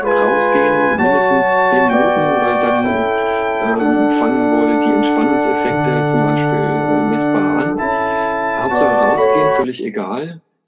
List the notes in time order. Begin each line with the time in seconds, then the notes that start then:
0.00 G#3 F4 B4 G#5
0.98 F#3 F#4 C#5 A5
1.89 B3 D5 G5
2.84 C#4 E4 A4
3.78 D4 F#5
5.70 D3
6.84 D4
7.78 C#4 E4 A5
8.70 B3 F#4 D5
9.15 A3 C#5 B5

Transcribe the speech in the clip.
rausgehen, mindestens zehn Minuten, weil dann ähm, fangen wohl die Entspannungseffekte zum Beispiel äh, messbar an. Hauptsache rausgehen, völlig egal.